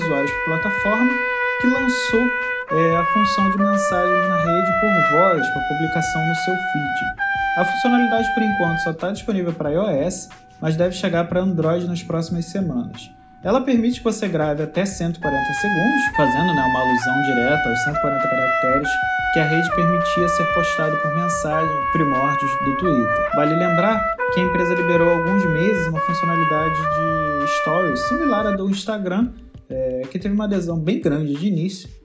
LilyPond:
\new Staff \with { instrumentName = "trumpet" } { \time 4/4 \tempo 4 = 67 b'2. cis''4 | d''4 e''4 fis''2 | g''2 fis''2~ | fis''1~ |
fis''4 gis''4 a''4 fis''4 | e''4 fis''4 d''2 | cis''4. d''8 e''4 b'4~ | b'4 cis''4 d''2 | }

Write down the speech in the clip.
usuários para a plataforma, que lançou é, a função de mensagens na rede por voz para publicação no seu feed. A funcionalidade por enquanto só está disponível para iOS, mas deve chegar para Android nas próximas semanas. Ela permite que você grave até 140 segundos, fazendo né, uma alusão direta aos 140 caracteres que a rede permitia ser postado por mensagem primórdios do Twitter. Vale lembrar que a empresa liberou há alguns meses uma funcionalidade de Stories similar à do Instagram, é, que teve uma adesão bem grande de início,